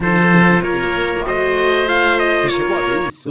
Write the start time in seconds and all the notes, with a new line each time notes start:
0.00 F3 F4 A4 C5
0.62 A#3 A#4 C#5
1.24 A3 F#4 C5 D#5
1.86 F4 F5
2.19 D#5
2.48 A#3 A#4 C#5